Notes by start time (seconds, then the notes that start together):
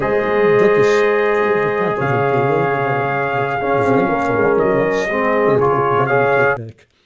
0.00 G#3 G#4 C5 D#5
1.96 C#3 C#5 F5
3.58 C#4 G#4
3.83 C4
4.08 A#3 A#4
4.36 G#3
4.58 F#3 D#5
5.07 G#3 C4 G#4
5.56 C#3 F4 C#5
6.06 G#4 C#5 F5